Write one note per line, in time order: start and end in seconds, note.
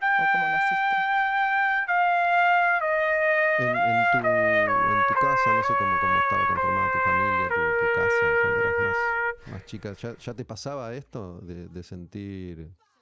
0.00 1.87 G5
1.87 2.80 F5
2.80 3.74 D#5
3.74 4.21 F5
4.23 4.67 D#5
4.67 5.14 C#5
5.15 5.62 C5
5.62 6.55 C#5
6.56 7.50 C5
7.50 9.37 A#4